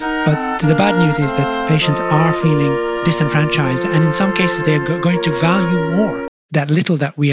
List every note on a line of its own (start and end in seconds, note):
0.00 0.28 D#4
0.00 0.60 D#4
0.00 0.30 A#4
0.00 0.60 F#5
0.28 0.58 C4
0.28 0.61 A4
0.58 1.19 A#3
0.58 1.18 D4
0.58 1.20 A#4
0.58 1.80 F5
1.19 1.79 A3
1.19 1.79 C4
1.19 1.80 C5
1.79 2.39 F3
1.79 6.28 F4
1.79 2.38 A4
1.79 2.40 D#5
2.38 3.00 A#3
2.38 3.58 A#4
2.38 3.60 D5
3.01 3.61 A#2
3.58 5.10 F3
3.58 5.07 A4
3.58 5.12 C5
5.07 5.38 A#3
5.07 6.27 A#4
5.07 5.70 C#5
5.38 5.68 C4
5.70 6.28 C#4
5.70 6.28 A#4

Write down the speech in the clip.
But the bad news is that patients are feeling disenfranchised. And in some cases, they are go- going to value more that little that we